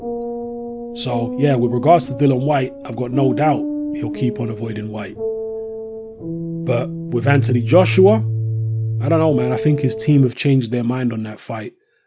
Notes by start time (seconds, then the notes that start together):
0.00 A#3
1.03 B3
2.04 C#4
3.11 D4
4.12 G#3
5.16 A3
6.20 E3
7.21 A2
9.28 A3